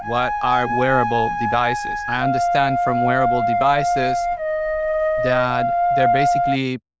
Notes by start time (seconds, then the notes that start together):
0.00 G#5
2.19 F5
4.37 D#5
5.47 F5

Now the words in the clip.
What are wearable devices? I understand from wearable devices that they're basically